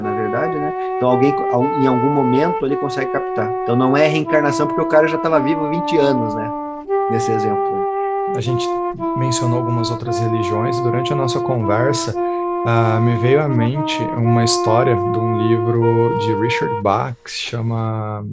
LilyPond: \new Staff \with { instrumentName = "saxophone" } { \time 4/4 \tempo 4 = 114 fis'2 g'4 a'4~ | a'4 fis'2. | e'2 d'2~ | d'4 g'2. |
f'4 e'2 f'4~ | f'2 e'4 f'4~ | f'4. dis'16 d'16 dis'4 f'4~ | f'2 ais'2 | }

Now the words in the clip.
na verdade né? Então alguém em algum momento ele consegue captar. Então não é reencarnação porque o cara já estava vivo 20 anos né? Nesse exemplo a gente mencionou algumas outras religiões. Durante a nossa conversa uh, me veio à mente uma história de um livro de Richard Bach que se chama